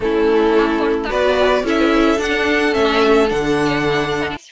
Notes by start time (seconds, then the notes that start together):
0.00 A3 C#4 E4 A4
1.08 B3 F#4 B4 D5
1.63 C#4 E4 A4 E5
2.17 D4 F#5
2.71 A3 C#4 E5
3.28 D3 D4 F#5